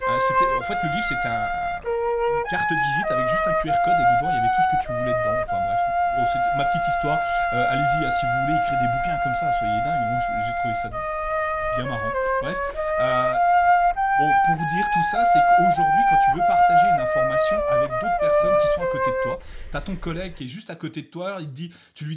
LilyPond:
\new Staff \with { instrumentName = "flute" } { \time 4/4 \tempo 4 = 99 c''4 f''2 ais'4 | gis''4 dis''4 f''4 fis''4 | dis''4 f''2.~ | f''1~ |
f''2 dis''4. cis''8 | c''8 cis''8 dis''4 f''4 g''4 | gis''4 f''4 g''4 f''4 | dis''4 d''8 dis''16 f''16 d''4 c''4 | }